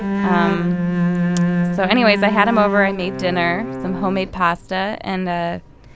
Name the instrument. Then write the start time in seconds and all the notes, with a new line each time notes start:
cello
0.00 G3
0.57 F3
1.79 G3
3.02 C3